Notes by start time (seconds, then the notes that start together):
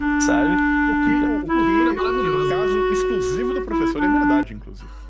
0.00 D4
1.46 E4
1.94 F#4
3.68 E4
3.95 D4